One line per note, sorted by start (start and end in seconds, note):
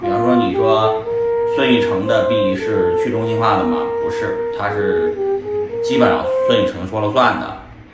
0.01 0.53 F4
0.53 0.79 G4
0.80 1.03 A4
1.03 2.04 A#4
2.04 2.56 C5
2.58 3.10 A4
3.10 4.65 A#4
4.65 5.15 G#4
5.15 5.41 G4
5.42 5.68 G#4
5.69 6.21 A#4
6.21 6.72 C5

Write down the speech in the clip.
比方说，你说孙宇成的币是去中心化的吗？不是，它是基本上孙宇成说了算的。